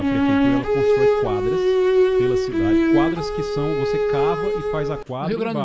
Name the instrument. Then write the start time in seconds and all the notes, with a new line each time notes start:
viola
0.00 C#4
0.63 G#4
1.25 F#4
2.52 E4
3.15 G#4